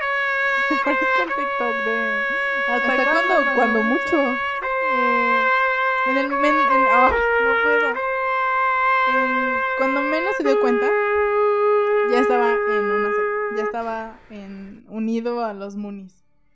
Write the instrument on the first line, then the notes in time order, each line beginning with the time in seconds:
trumpet
0.00 C#5
0.84 C5
1.28 C#5
4.62 C5
6.30 C#5
6.69 C5
7.11 A#4
7.94 C5
10.44 G#4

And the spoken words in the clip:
Parezco el TikTok de. ¿Hasta, cuándo, cuando, mucho? Eh, en el. En, no puedo. En, cuando menos se dio cuenta, ya estaba en una secta. Ya estaba en, unido a los Moonies.